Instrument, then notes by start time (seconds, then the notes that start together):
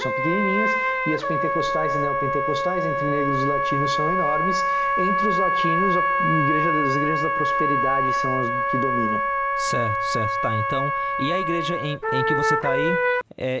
trumpet
0.00 C5
1.22 C#5
12.03 A4
12.64 B4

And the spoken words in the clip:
são pequenininhas e as pentecostais e neopentecostais entre negros e latinos são enormes. Entre os latinos, a igreja, as igrejas da prosperidade são as que dominam. Certo, certo, tá. Então, e a igreja em, em que você está aí? É,